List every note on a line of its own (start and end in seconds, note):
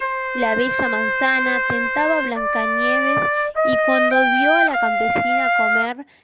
0.00 2.34 C5
2.35 3.52 D5
3.55 4.11 D#5
4.11 4.70 G5
4.72 5.86 F5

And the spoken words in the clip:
La bella manzana tentaba a Blancanieves y cuando vio a la campesina comer